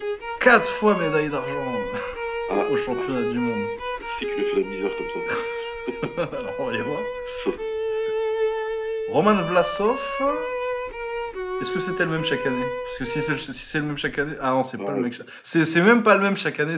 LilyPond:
\new Staff \with { instrumentName = "violin" } { \time 4/4 \tempo 4 = 143 gis'8 ais'8 b'4 cis''4 b'4~ | b'4 ais'4 gis'4 fis'8 gis'8 | ais'4 b'8 ais'8 gis'4 ais'4~ | ais'2. b'4~ |
b'2 a'2~ | a'2 d''4. cis''8~ | cis''8 b'4. ais'4 fis'4~ | fis'4 b'2 ais'4 | }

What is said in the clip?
4 fois médaille d'argent euh, Ah, au championnat du monde. Qui c'est qui lui fait la misère comme ça Alors on va les voir. Roman Vlasov. Est-ce que c'était le même chaque année? Parce que si c'est si c'est le même chaque année. Ah non, c'est pas le même chaque C'est c'est même pas le même chaque année,